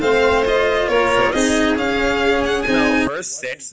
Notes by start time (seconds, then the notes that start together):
0.00 A3 C4 C5 F5
0.45 F4 D#5
0.88 A#3 A#4 C#5
1.32 C4 D#4 G#4 D#5
1.75 C#4 F5
2.45 F#5
2.62 C4 D#4 G#5